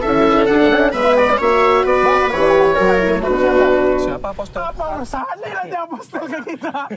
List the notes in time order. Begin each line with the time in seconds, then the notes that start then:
0.00 C#4 E4 A4 E5
0.45 D4 F#5
0.69 C#4
0.91 G#3 B3 B4 E5
1.16 D5
1.37 A#3 F#4 C#5 E5
1.83 B3 B4 D5
2.31 E3 G4 C#5
2.75 F#3 F#4 A#4
2.98 E4
3.22 B2 D4 F#4 B4